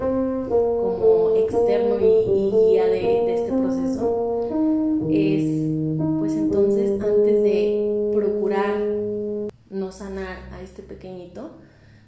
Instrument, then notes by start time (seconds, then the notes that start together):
tuba
0.00 C4
0.50 A#3
0.99 A3
1.52 A#3
2.00 A3
2.26 G3
2.50 A3
3.02 A#3
3.49 C4
4.00 A#3
4.50 D#4
5.01 D#3
5.99 D#4
6.49 G3
7.00 G#3